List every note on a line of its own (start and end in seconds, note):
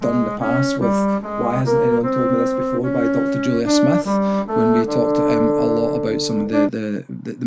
0.01 0.40 G#3
0.40 0.80 C#4
0.80 1.20 G3
1.22 1.62 G#3
1.65 2.02 A#3
2.02 2.81 C4
2.81 3.62 C#4
3.64 4.04 D4
4.04 4.45 G3
4.47 4.85 A3
4.85 6.48 D3
6.51 6.69 D4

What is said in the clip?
done in the past with Why Hasn't Anyone Told Me This Before by Dr. Julia Smith, when we talked um, a lot about some of the, the, the, the